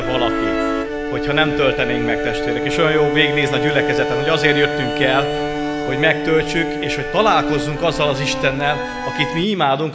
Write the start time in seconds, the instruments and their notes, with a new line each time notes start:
0.00 cello C#4, viola E4, violin A4 E5
0.85 cello D4, viola D4, violin F#5
2.60 cello D3
6.86 cello D4
7.75 cello C4
8.57 cello B3, violin B4 G#5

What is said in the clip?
valaki, hogyha nem töltenénk meg testvérek. És olyan jó végnézni a gyülekezeten, hogy azért jöttünk el, hogy megtöltsük, és hogy találkozzunk azzal az Istennel, akit mi imádunk,